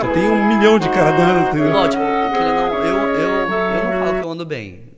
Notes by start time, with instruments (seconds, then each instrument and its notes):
0.00 bassoon B3, clarinet E4, oboe G#4, flute G#5
0.39 bassoon E4
0.78 bassoon D#4, clarinet F#4, oboe C5, flute F#5
1.54 bassoon C#4, clarinet G#4, oboe C#5, flute E5
1.92 clarinet A4, oboe D#5, flute F#5
2.30 bassoon C4, clarinet G#4
2.69 bassoon C#4, oboe C#5, flute E5
3.07 flute D#5
3.47 bassoon F#3, clarinet A4, flute E5
3.88 clarinet F#4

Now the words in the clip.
já pro- tem um milhão de cara dando, entendeu? Igual, tipo, querendo não, eu, eu, eu não falo que eu ando bem.